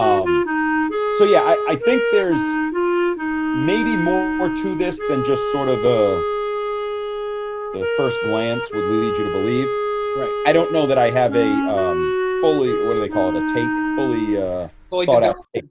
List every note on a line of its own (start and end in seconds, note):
0.00 0.23 F#4
0.23 0.45 F4
0.45 0.89 D#4
0.89 1.79 G#4
1.80 2.25 A#4
2.28 2.71 D#4
2.71 3.16 F4
3.16 4.96 D#4
4.97 7.78 G#4
7.78 8.68 A#4
8.69 11.28 G#4
11.28 11.73 C#4
11.73 12.62 F#4
12.62 13.07 G#4
13.08 14.43 D#4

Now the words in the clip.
Um, so yeah, I, I think there's maybe more to this than just sort of the the first glance would lead you to believe. right. I don't know that I have a um, fully what do they call it a take fully uh, Fully thought out developed,